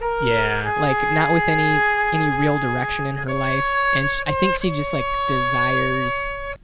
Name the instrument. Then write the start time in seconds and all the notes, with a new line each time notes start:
oboe
0.00 A#4
0.64 G#4
3.27 C#5
4.25 C5
4.60 C#5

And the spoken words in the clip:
Yeah. like not with any any real direction in her life and sh- i think she just like desires